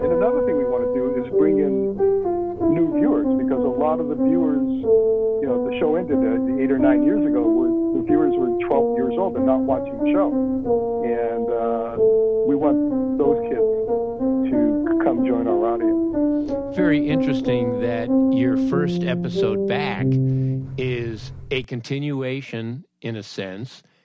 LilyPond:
\new Staff \with { instrumentName = "tuba" } { \time 4/4 \tempo 4 = 93 b2 g4 g'8 f'8 | e'8 d'8 c'8 b4 c'4 a8~ | a8 b4 c'4 d'4 e'8~ | e'8 f'4 ais4 c'8 cis'8 d'8 |
c'8 ais2 a4 d'8 | c'8 ais8 a8 ais8 c'8 d'8 e'8 c'8 | f'8 e'8 d'8 cis'8 d'8 c'8 b4 | c'4 f4 g4 c4 | }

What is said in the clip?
And another thing we want to do is bring in new viewers because a lot of the viewers, you know, the show ended uh, eight or nine years ago, where the viewers were 12 years old and not watching the show, and uh, we want those kids to come join our audience very interesting that your first episode back is a continuation, in a sense,